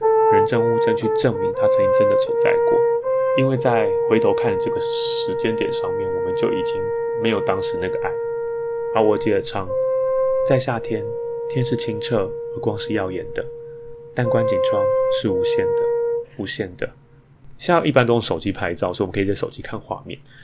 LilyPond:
\new Staff \with { instrumentName = "horn" } { \time 4/4 \tempo 4 = 118 a'4 ais'4 a'8 ais'8 c''4~ | c''8 ais'4. c''4 ais'4~ | ais'1~ | ais'1~ |
ais'2. c''4~ | c''4 ais'2.~ | ais'1 | c''2 ais'2 | }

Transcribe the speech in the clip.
人证物证去证明它曾经真的存在过。因为在回头看这个时间点上面，我们就已经没有当时那个爱。而我接着唱，在夏天。天是清澈，而光是耀眼的，但观景窗是无限的，无限的。现在一般都用手机拍照，所以我们可以在手机看画面。